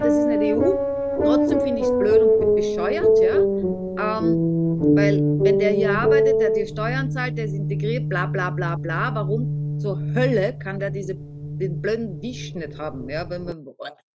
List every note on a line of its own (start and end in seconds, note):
0.00 0.58 D4
0.59 1.19 C#4
1.19 1.49 D4
1.51 1.79 C#4
1.79 2.09 B3
2.09 2.39 A3
2.40 3.00 G#3
3.02 3.31 A3
3.31 3.61 G3
3.61 4.19 F#3
4.19 4.79 E3
4.80 5.38 D3
5.38 5.98 G3
6.03 6.62 A3
6.62 13.52 D3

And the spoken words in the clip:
das ist nicht EU. Trotzdem finde ich es blöd und be bescheuert, ja. Ähm, weil wenn der hier arbeitet, der dir Steuern zahlt, der ist integriert, bla bla bla bla, warum zur Hölle kann der diese, den blöden Wisch nicht haben, ja, wenn man,